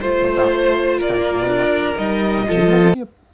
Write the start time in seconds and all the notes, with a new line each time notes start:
0.00 A3 F4 C5
0.97 A#3 A#4 D5
1.46 D4
1.95 G3 D#4 D#5
2.46 F3 F4 A4